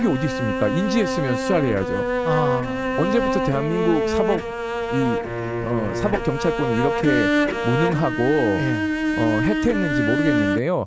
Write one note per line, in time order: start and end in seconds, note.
0.00 1.76 C4
1.77 2.63 B3
2.63 3.51 C4
3.51 4.38 A3
4.38 5.24 A#3
5.24 6.12 A#2
6.16 7.04 A#3
7.04 7.48 D4
7.51 7.92 A#3
7.92 9.69 D#4
9.71 10.58 D4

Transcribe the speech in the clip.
게 어디 있습니까? 인지했으면 수사를 해야죠. 아. 언제부터 대한민국 사법 이 어, 사법 경찰권이 이렇게 무능하고 예. 어, 해태했는지 모르겠는데요.